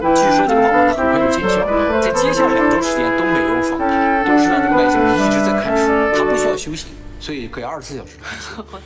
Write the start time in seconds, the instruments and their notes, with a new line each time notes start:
0.00 bassoon E3, clarinet E4, oboe B4, flute G5
0.24 clarinet D4
0.45 bassoon A3, clarinet C4, oboe A4, flute F5
0.70 bassoon B3, clarinet D4
0.91 bassoon C4, clarinet E4, oboe G4, flute E5
1.19 oboe C5
1.40 bassoon F#3, clarinet A4
1.46 flute D5
1.64 bassoon G#3, clarinet E4, oboe B4
1.86 bassoon A3, clarinet A3, flute C5
2.12 clarinet E3, bassoon B3, oboe A4
2.24 oboe G#4
2.34 bassoon C4, clarinet E4, oboe A4
2.58 bassoon D4
2.79 bassoon E4, oboe G#4, flute B4
3.78 bassoon C#4, oboe A4, flute G5
4.20 clarinet D4, flute F#5
4.27 bassoon D4
4.48 bassoon C#4
4.70 bassoon B3, oboe B4
4.92 bassoon A3
5.16 bassoon G3, flute E5
5.62 bassoon A3, clarinet C#4, oboe A4
5.87 flute D5
6.09 bassoon D3, clarinet F#4